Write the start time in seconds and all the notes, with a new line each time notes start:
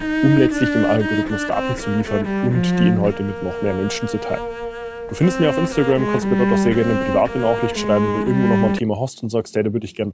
0.00 D#4
0.50 D4
1.00 D#4
1.29 D4
1.52 C4
1.79 A#3
2.06 A3
2.25 G3
2.54 F3
3.09 A#3
5.21 C4
5.71 A#3
5.96 G#3
6.21 G3
6.74 C4
7.26 A#3
7.75 G#3
8.26 G3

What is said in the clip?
um letztlich dem Algorithmus Daten zu liefern und die Inhalte mit noch mehr Menschen zu teilen. Du findest mich auf Instagram, kannst mir dort auch sehr gerne eine private Nachricht schreiben. Wenn du irgendwo noch mal ein Thema hast und sagst, hey, da würde ich gerne